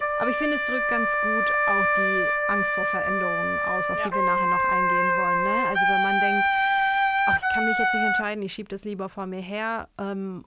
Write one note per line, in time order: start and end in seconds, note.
0.00 4.11 D5
4.11 5.74 C5
5.74 7.39 G5
7.41 8.23 F#5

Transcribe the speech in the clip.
Aber ich finde, es drückt ganz gut auch die Angst vor Veränderungen aus, auf ja. die wir nachher noch eingehen wollen. Ne? Also wenn man denkt, ach, ich kann mich jetzt nicht entscheiden, ich schiebe das lieber vor mir her ähm,